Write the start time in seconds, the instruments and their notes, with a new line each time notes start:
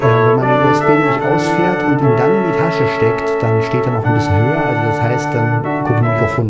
0.00 tuba A3, trombone E4, horn A4, trumpet C#5
0.39 tuba F#3, trombone D4, trumpet D5
0.61 tuba D3
0.80 tuba A3, trumpet E5
1.02 trombone C#4
1.20 tuba D3, trombone D4, trumpet F#5
1.40 tuba E3
1.64 tuba F#3
1.81 tuba D3
2.00 tuba A3, trombone C#4, trumpet E5
4.01 tuba D3, trombone D4, trumpet F#5
5.63 tuba D4, trombone F#4, trumpet E5
5.85 trumpet D5
6.01 tuba C#4, trombone E4, trumpet E5